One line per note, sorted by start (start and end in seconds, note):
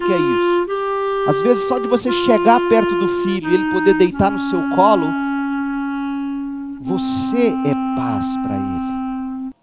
0.00 0.66 F4
0.66 2.02 G4
2.05 3.41 F4
3.41 4.09 D#4
4.10 6.81 C#4
6.81 9.52 C4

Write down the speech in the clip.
que é isso. Às vezes, só de você chegar perto do filho e ele poder deitar no seu colo, você é paz para ele.